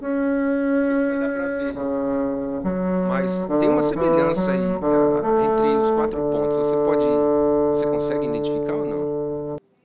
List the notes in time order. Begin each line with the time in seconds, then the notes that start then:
0.00 C#4
1.75 C#3
2.63 F#3
3.48 D3
3.95 E3
4.35 F#3
4.80 D3
5.21 A3
6.12 D3